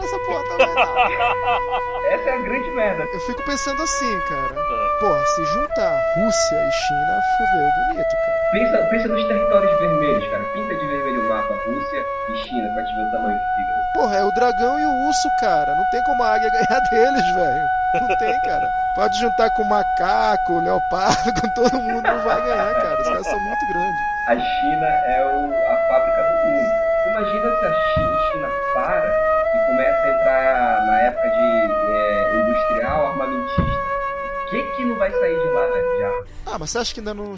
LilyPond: \new Staff \with { instrumentName = "flute" } { \time 4/4 \tempo 4 = 53 b'2. cis''4 | d''4 e''4 fis''4 e''4 | d''4 cis''2 fis''4~ | fis''1~ |
fis''2.~ fis''8 dis''8~ | dis''8 gis''4 fis''4 e''4. | dis''4 cis''8 dis''8 e''4 fis''8 e''8 | dis''4 cis''2 b'4 | }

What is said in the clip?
nessa porra também. Tá. Essa é a grande merda. Eu fico pensando assim, cara. Ah. Porra, se juntar Rússia e China, fudeu bonito, cara. Pensa, pensa nos territórios vermelhos, cara. Pinta de vermelho o mapa Rússia e China pra te ver o tamanho que fica. Porra, é o dragão e o urso, cara. Não tem como a águia ganhar deles, velho. Não tem, cara. Pode juntar com o macaco, o leopardo, com todo mundo, não vai ganhar, cara. Os caras são muito grandes. A China é o- a fábrica do mundo. Você imagina se a Chi- China para e começa a entrar na época de é, industrial armamentista. O que que não vai sair de lá, velho? Já. Ah, mas você acha que ainda não,